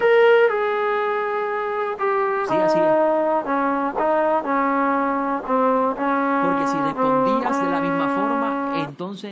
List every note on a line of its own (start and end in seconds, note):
0.00 0.49 A#4
0.49 1.97 G#4
1.98 2.48 G4
2.48 3.45 D#4
3.45 3.94 C#4
3.98 4.44 D#4
4.44 5.43 C#4
5.46 5.95 C4
5.96 6.94 C#4
6.94 7.44 C4
7.47 8.90 C#4